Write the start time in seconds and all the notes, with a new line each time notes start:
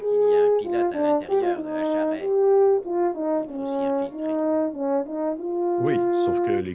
0.00 G#4
0.64 F4
0.93 D4
1.28 G4
1.42 F4
1.55 D#4
2.19 G4
2.84 F4
3.14 D#4
3.47 C#4
4.11 D#4
4.73 C#4
5.05 D#4
5.38 F4